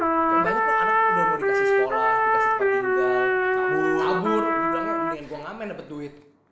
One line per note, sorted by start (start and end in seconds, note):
0.00 0.45 E4
0.45 1.40 A4
1.41 1.88 G4
1.90 2.60 A4
2.60 2.82 G4
2.82 4.24 F#4
4.24 5.19 E4